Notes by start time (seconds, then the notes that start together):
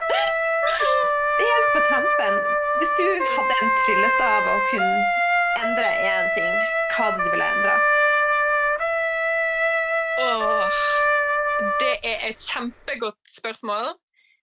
0.00 E5
0.79 D5
3.19 C5
4.77 F5
5.61 E5
7.18 D5
8.79 E5
10.39 D5